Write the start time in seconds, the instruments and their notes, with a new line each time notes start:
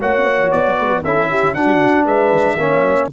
0.00 tuba A#3, trombone F#4, horn C#5, trumpet F#5
0.51 tuba B3, trumpet D5
0.76 horn B4
1.03 tuba C#4, trombone E4, horn A4, trumpet E5
1.30 horn G4
1.54 tuba D4, trombone D4, horn F#4, trumpet F#5
2.04 tuba G#3, horn B4, trumpet E5
2.57 tuba A#3, trombone C#4, horn C#5